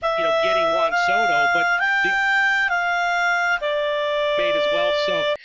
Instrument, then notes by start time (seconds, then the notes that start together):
clarinet
0.02 E5
0.90 F5
1.79 G5
2.69 F5
3.60 D5